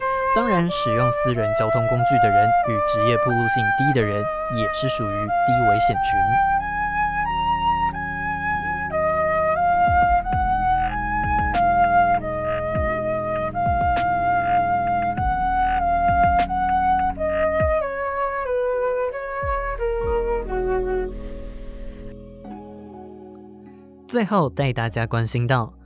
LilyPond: \new Staff \with { instrumentName = "flute" } { \time 4/4 \tempo 4 = 91 c''4 d''4 e''4 f''4 | d''4 g''4 dis''2 | f''4 g''4 gis''4 ais''4 | gis''4. dis''4 f''4 fis''8~ |
fis''8 gis''4 f''4 dis''4.~ | dis''8 f''2~ f''8 fis''4 | f''4 fis''4 dis''4 cis''4 | b'4 cis''4 ais'4 fis'4 | }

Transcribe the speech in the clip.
当然使用私人交通工具的人与职业暴露性低的人也是属于低危险群。最后带大家关心到，